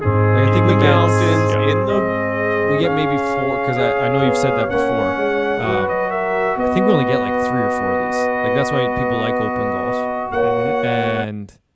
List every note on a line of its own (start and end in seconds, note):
0.00 1.90 G#2
0.00 2.83 C4
0.00 1.88 D#4
0.00 1.88 G#4
1.88 2.79 G#3
1.88 3.75 G#4
1.88 2.82 D#5
2.79 4.20 C#4
2.79 4.70 F5
2.86 3.76 C#4
3.75 4.68 G#4
3.75 5.62 C#5
4.24 4.70 B3
4.68 5.16 A#3
4.68 5.62 C#4
4.68 5.87 F#5
5.16 5.63 G#3
5.63 6.56 F#3
5.63 11.24 F#4
5.63 6.10 B4
5.88 6.10 D#5
6.10 6.57 A#4
6.10 6.57 E5
6.56 10.31 B3
6.56 10.33 B4
6.56 10.31 D#5
10.31 11.24 A#3
10.31 11.24 C#5
10.31 11.24 F#5